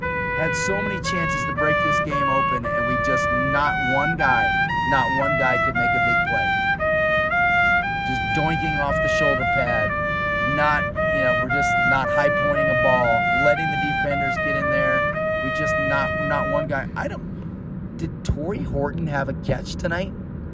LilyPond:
\new Staff \with { instrumentName = "trumpet" } { \time 4/4 \tempo 4 = 115 b'2 cis''4 d''4 | cis''4 d''2 fis''4 | g''4 ais''4 e''4 f''4 | g''4 dis''4 f''4 g''4~ |
g''4 dis''4 f''8 dis''8 d''4~ | d''4 dis''4 f''4 d''4 | dis''4 f''4 g''4 f''8 dis''8 | d''4 dis''2. | }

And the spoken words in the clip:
had so many chances to break this game open, and we just, not one guy, not one guy could make a big play just doinking off the shoulder pad, not, you know, we're just not high pointing a ball, letting the defenders get in there. We just not not one guy. I don't did Tory Horton have a catch tonight?